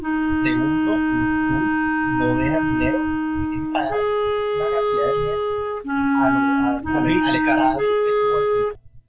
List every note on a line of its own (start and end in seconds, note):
0.00 3.87 D#4
3.88 5.82 G#4
5.84 6.80 C#4
6.82 7.75 D#4
7.75 8.72 G#4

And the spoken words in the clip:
Segundo, los tours no dejan dinero, porque tienes que pagar una cantidad de dinero a lo- a- al- estadio que tú alquilas,